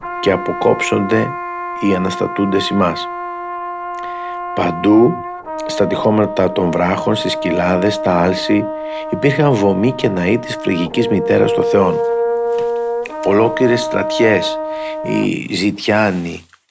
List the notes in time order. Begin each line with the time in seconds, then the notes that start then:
0.01 F4
5.44 D#4
10.91 A#3
13.08 D#4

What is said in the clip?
και αποκόψονται οι αναστατούντες ημάς. Παντού στα τυχώματα των βράχων, στις κοιλάδες, στα άλση υπήρχαν βομοί και ναοί της φρυγικής μητέρας των θεών. Ολόκληρες στρατιές, οι ζητιάνοι,